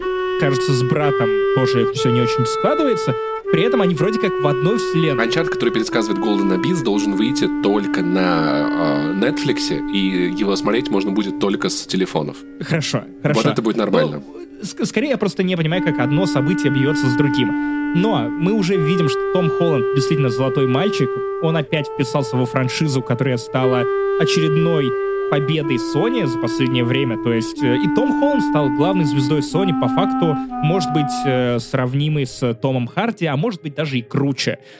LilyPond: \new Staff \with { instrumentName = "clarinet" } { \time 4/4 \tempo 4 = 61 fis'4 g'4 a'4. g'8 | fis'2 e'4 d'4~ | d'1 | cis'1 |
d'2. g'4~ | g'2 a'2 | g'2 e'2 | d'2 c'4 b4 | }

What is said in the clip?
кажется, с братом тоже все не очень складывается. При этом они вроде как в одной вселенной. Uncharted, который предсказывает Golden Abyss, должен выйти только на э, Netflix, и его смотреть можно будет только с телефонов. Хорошо, хорошо. Вот это будет нормально. Ну, скорее, я просто не понимаю, как одно событие бьется с другим. Но мы уже видим, что Том Холланд действительно золотой мальчик. Он опять вписался во франшизу, которая стала очередной победой Sony за последнее время. То есть э, и Том Холланд стал главной звездой Sony, по факту, может быть, э, сравнимый с Томом Харди, а может быть даже и круче.